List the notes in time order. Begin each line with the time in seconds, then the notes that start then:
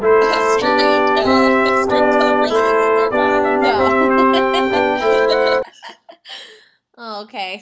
0.00 A3 E4 A4 C5
0.60 B3 D4 G4 D5
1.23 C4 E5
1.89 B3 D4 D5
2.49 A3 E4 A4 C5
3.10 B3 D4 G4 D5
3.43 E5
3.61 F5
3.76 C4 E5
4.09 C5
4.35 G5
4.71 B3 D4
5.00 A3 E4 C5
5.30 F#5